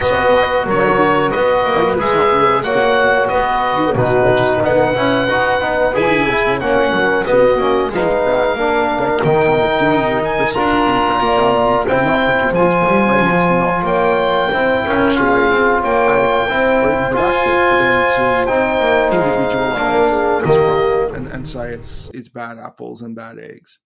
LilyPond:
<<
  \new Staff \with { instrumentName = "oboe" } { \time 4/4 \tempo 4 = 91 dis''4 cis''4 dis''4 e''4 | fis''4 dis''4 b'4 fis''4~ | fis''4 gis''4 fis''4 dis''4 | f''2 g''4. gis''8 |
ais''2 g''4 gis''4~ | gis''4 g''2 f''4 | g''2 gis''2 | g''4 f''2 dis''4 | }
  \new Staff \with { instrumentName = "horn" } { \time 4/4 b'4 ais'4 b'2 | cis''4 b'4 fis'4 b'4~ | b'4. gis'8 cis''8 ais'8 fis'4 | b'4 ais'2.~ |
ais'4 d''4 c''2~ | c''4 cis''4 c''8 ais'8 gis'4 | cis''4 c''2.~ | c''2 ais'8 gis'8 g'4 | }
  \new Staff \with { instrumentName = "trombone" } { \time 4/4 fis'2. gis'4 | fis'2 dis'4. e'8 | fis'8 dis'8 gis'8 e'8 cis'4 b8 cis'8 | dis'4 d'4 dis'2 |
f'2 e'4 f'4~ | f'2 e'4 f'4~ | f'4 e'4 f'2 | dis'2 d'4 ais4 | }
  \new Staff \with { instrumentName = "double bass" } { \time 4/4 b4 fis4 b8 ais8 gis4 | ais4 b4 b,4 b8 cis'8 | dis'8 b8 e'4 ais8 fis8 b8 ais8 | gis4 ais4 dis4 dis'4 |
d'4 ais4 c'4 f8 g8 | f4 ais4 c'8 cis'4 c'8 | ais4 c'4 f'2 | c'8 ais8 gis4 ais4 dis4 | }
>>